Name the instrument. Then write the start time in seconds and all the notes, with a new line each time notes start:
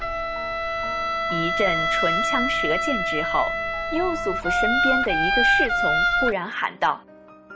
oboe
0.00 E5
4.44 F5
5.08 G5
5.68 F5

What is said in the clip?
一阵唇枪舌剑之后，又祖父身边的一个侍从忽然喊道